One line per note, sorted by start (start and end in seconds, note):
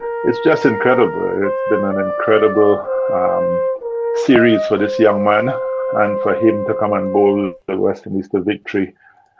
0.00 1.42 A#4
1.42 1.89 C5
1.89 2.84 D5
2.85 3.80 C5
3.81 4.28 A#4
4.28 4.76 D#5
4.76 7.62 C5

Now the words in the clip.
it's just incredible. It's been an incredible um, series for this young man, and for him to come and bowl the West Indies to victory